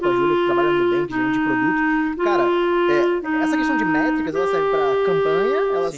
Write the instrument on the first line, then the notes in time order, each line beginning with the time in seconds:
clarinet
0.00 F4
1.08 D#4
2.16 F4
3.21 D#4
4.31 G4